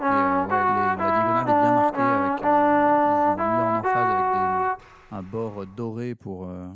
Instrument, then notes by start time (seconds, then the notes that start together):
trombone
0.00 C#4
0.50 F#4
0.98 E4
1.45 D4
1.93 C#4
2.42 D4
3.37 E4
3.83 F#4